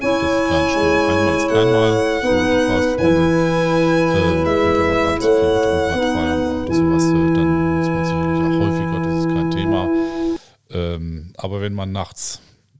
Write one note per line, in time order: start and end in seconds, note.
0.00 0.74 C#4
0.00 2.21 E4
0.00 2.22 C#5
0.00 1.49 G#5
0.74 1.48 G#3
1.49 2.22 A3
1.49 2.97 F#5
2.21 2.96 B3
2.21 2.96 D#4
2.21 5.19 B4
2.97 4.26 E3
2.97 5.94 E4
2.97 4.44 G#5
4.26 4.44 F#3
4.44 5.18 G#3
4.44 5.18 E5
5.20 5.93 A3
5.20 5.94 C#5
5.20 6.69 F#5
5.93 6.67 B3
5.93 6.67 D#4
5.93 10.36 B4
6.67 9.64 E3
6.67 10.36 E4
6.67 10.36 G#5
9.64 10.36 E4